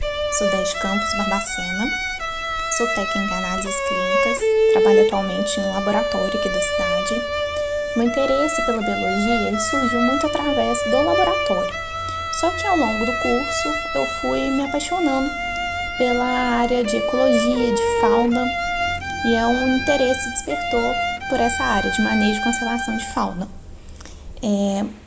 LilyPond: \new Staff \with { instrumentName = "violin" } { \time 4/4 \tempo 4 = 82 d''4 e''4 fis''4 e''4~ | e''4 cis''4 a'4 d''4~ | d''2. e''4 | f''4 e''4 d''2 |
e''1 | f''2. d''4 | ais'4 f''4 g''2 | f''4 g''2. | }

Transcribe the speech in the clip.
Sudeste Campus Barbacena. Sou técnica em análises clínicas, trabalho atualmente em um laboratório aqui da cidade. Meu interesse pela biologia ele surgiu muito através do laboratório. Só que ao longo do curso eu fui me apaixonando pela área de ecologia, de fauna, e é um interesse despertou por essa área de manejo e conservação de fauna. É,